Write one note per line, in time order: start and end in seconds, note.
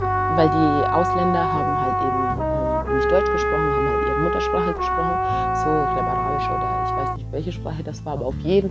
0.00 2.37 F#4
2.37 2.84 D#4
2.85 4.76 G#4
4.77 7.16 F#4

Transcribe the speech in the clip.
weil die Ausländer haben halt eben ähm, nicht Deutsch gesprochen, haben halt ihre Muttersprache gesprochen, so ich glaube Arabisch oder ich weiß nicht welche Sprache das war, aber auf jeden